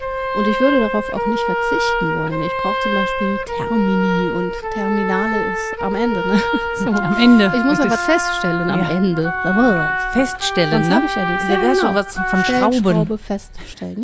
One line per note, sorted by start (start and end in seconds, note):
0.00 1.15 C5
1.15 2.30 A#4
2.30 3.46 C5
3.47 4.62 A#4
4.62 5.77 A4
5.77 6.90 A#4
6.90 9.21 F4
9.23 10.38 F#4
10.40 12.13 G4
12.15 12.72 F#4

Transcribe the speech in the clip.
und ich würde darauf auch nicht verzichten wollen. Ich brauche zum Beispiel Termini und Terminale ist am Ende. Ne? So. Am Ende. Ich muss ja was feststellen am Ja. Ende. Feststellen, Sonst ne? habe ich ja nichts. Ja, ist genau. schon was von Stellen, Schrauben. Schraube feststellen.